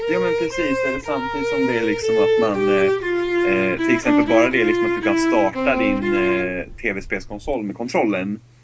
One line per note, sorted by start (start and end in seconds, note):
0.00 0.50 A#4
0.51 1.01 C5
1.03 2.01 A#4
2.01 2.51 A4
2.54 3.02 G4
3.02 3.77 F4
3.77 4.02 E4
4.03 4.26 D4
4.26 4.51 E4
4.52 5.02 F4
5.02 5.52 E4
5.54 6.01 C4
6.01 6.51 F4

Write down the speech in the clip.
ja men precis. Eller samtidigt som det är liksom att man... Eh, eh, till exempel bara det liksom att du kan starta din eh, tv-spelskonsol med kontrollen.